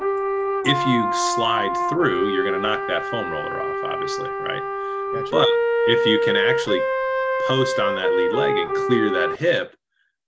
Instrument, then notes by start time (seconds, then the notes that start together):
trombone
0.00 G4
0.65 F4
2.01 G4
5.31 A#4
6.66 C5
8.02 A#4
8.33 G#4
8.68 G4